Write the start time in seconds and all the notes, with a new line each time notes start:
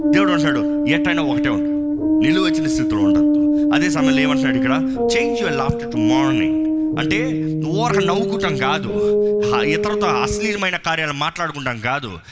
0.00 D4
2.00 D#4
2.98 D4
3.96 C4
4.95 A#3
5.93 D#4
6.93 D#3
7.88 G3
8.87 G#3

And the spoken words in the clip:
దేవుడు అంటున్నాడు ఎట్టయినా ఒకటే ఉండు. నిలువ వచ్చిన స్థితిలో ఉండద్దు. అదే సమయంలో ఏమంటున్నాడు ఇక్కడ? Change your laughter to mourning అంటే ఊరక నవ్వుకుంటాం కాదు. హ- ఇతరులతో అశ్లీలమైన కార్యాలు మాట్లాడుకుంటాం కాదు.